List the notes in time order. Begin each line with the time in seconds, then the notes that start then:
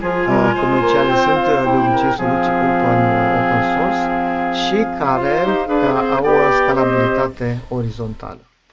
0.00 F3 F4 G#4 G#5
0.27 G3 A#4
0.54 G#3 C5
0.80 A#3
1.08 C4 G5
1.35 F5
1.61 C3 E4 G5
1.92 A#4
2.17 F3 C4 G#4 F5
5.12 F4 C5
5.42 D#4 G4
5.65 D4 G#4 B4
5.94 C4 C5
6.22 B3 G4 D5 G5
6.75 C4 C5 D#5